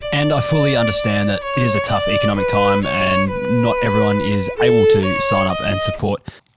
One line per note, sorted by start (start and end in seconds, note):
0.01 1.41 D5
1.41 1.87 C#5
1.87 2.34 D5
2.35 2.82 B4
2.82 3.27 C#5
3.27 4.56 B4
4.57 5.02 A4
5.02 5.49 C#5
5.49 5.96 D#5